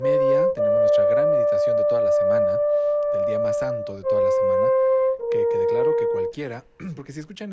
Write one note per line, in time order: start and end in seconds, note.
0.00 0.57 C5
0.57 4.03 D5
4.03 5.18 C5
5.19 6.35 A#4